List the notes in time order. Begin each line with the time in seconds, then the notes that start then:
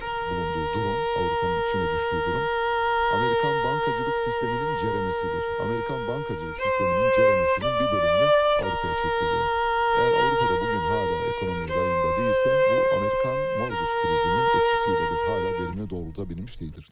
0.00 A#4
6.58 C5
7.61 D5
8.62 A#4
11.68 C5
13.69 A#4